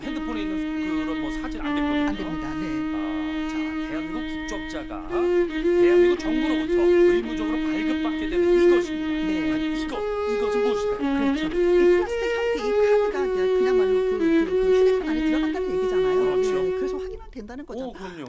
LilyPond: \new Staff \with { instrumentName = "viola" } { \time 4/4 \tempo 4 = 112 dis'2. d'4 | dis'1~ | dis'4. f'8. dis'16 f'4 dis'8~ | dis'8 f'4 dis'2 f'8~ |
f'8 dis'2 gis'4.~ | gis'8 cis'8. dis'16 f'4 ais'4 gis'8~ | gis'8 fis'2 e'8 fis'4 | dis'4 fis'2. | }